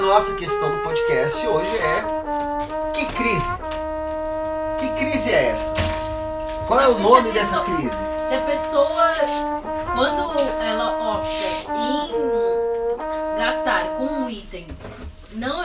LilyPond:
\new Staff \with { instrumentName = "trombone" } { \time 4/4 \tempo 4 = 134 g'4 gis'4 ais'4 dis'4 | f'8 dis'8 d'4 dis'4 f'4 | dis'1~ | dis'1~ |
dis'8 f'4 dis'2~ dis'8~ | dis'8 d'4 dis'8 f'8 d'8 dis'4~ | dis'2 d'4 ais4~ | ais4 dis'2. | }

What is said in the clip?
nossa questão do podcast hoje é que crise? Que crise é essa? Qual é o nome pessoa- dessa crise? Se a pessoa, quando ela opta em gastar com um item não